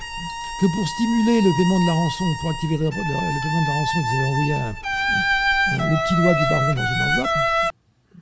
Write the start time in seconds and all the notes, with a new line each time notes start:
0.00 A#5
2.91 A5
4.83 G5
5.78 E5
6.77 F#5
7.24 E5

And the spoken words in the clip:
que pour stimuler le paiement de la rançon, pour activer le, paiement de la rançon, ils avaient envoyé le petit doigt du baron dans une enveloppe.